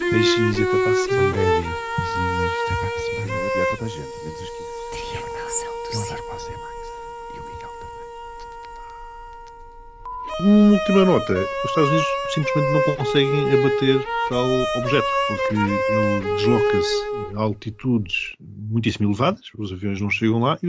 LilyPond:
\new Staff \with { instrumentName = "violin" } { \time 4/4 \tempo 4 = 111 f'4 fis'4 g'8 a'8 ais'4~ | ais'2 c''4 ais'4~ | ais'1~ | ais'1~ |
ais'2. dis''4~ | dis''4 cis''2 c''4 | gis'2 ais'8 dis''4 cis''8~ | cis''8 c''16 ais'16 c''4 gis'2 | }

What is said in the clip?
Beijinhos e até para a Sou um semana. daddy. Beijinhos, até para a semana. não adia toda a gente, menos os 15. Triangulação do Eu adoro você, Max. E o Miguel também. Uma última nota: os Estados Unidos simplesmente não conseguem abater tal objeto, porque ele desloca-se a altitudes muitíssimo elevadas, os aviões não chegam lá e